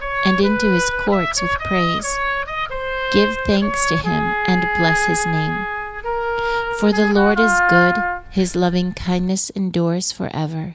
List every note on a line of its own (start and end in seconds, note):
0.00 0.43 C#5
0.43 1.10 B4
1.11 1.34 E5
1.36 1.58 C#5
1.59 2.02 D#5
2.02 2.46 C#5
2.46 2.68 D#5
2.70 3.59 C5
3.60 4.04 C#5
4.04 6.04 G#4
6.04 6.91 A#4
6.91 7.14 G#4
7.15 7.34 F#4
7.34 8.23 F4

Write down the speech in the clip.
and into his courts with praise. Give thanks to him and bless his name. For the Lord is good, his loving kindness endures forever,